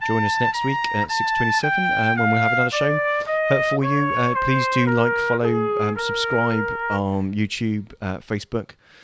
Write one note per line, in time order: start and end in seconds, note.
0.00 0.53 A5
0.53 1.07 A#5
1.08 1.62 A5
1.62 2.16 G5
2.16 2.70 F5
2.71 3.25 D5
3.26 3.80 D#5
3.82 4.34 C#5
4.34 4.86 C5
4.86 5.40 A#4
5.43 5.95 G#4
5.95 7.03 A#4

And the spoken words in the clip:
Join us next week at 6.27 uh, when we'll have another show uh, for you. Uh, please do like, follow, um, subscribe on YouTube, uh, Facebook